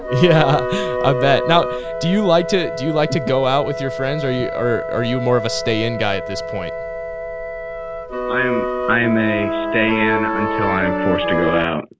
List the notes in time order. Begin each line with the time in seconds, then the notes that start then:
0.00 B3 F#4 B4 D#5
1.81 E3 G#4 E5
8.08 B3 F#4 D#5
8.99 G#3 E4 E5
9.86 A3 A4 C#5
10.32 G#3
10.74 F#3 D4 D5
11.19 E3 E4 G#4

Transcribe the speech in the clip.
yeah, I bet. Now, do you like to do you like to go out with your friends, or you or are you more of a stay in guy at this point? I am I am a stay in until I am forced to go out.